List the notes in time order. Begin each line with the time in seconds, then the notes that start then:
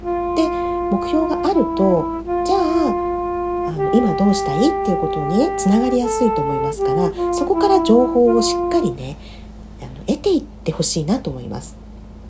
0.00 F4
1.49 E4
2.22 F4
3.74 G4
5.99 A4
6.74 G4
7.12 F4
7.49 E4
8.22 F4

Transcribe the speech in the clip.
で目標があるとじゃああの今どうしたい？っていうことにつながりやすいと思いますからそこから情報をしっかりねあの得ていってほしいなと思います。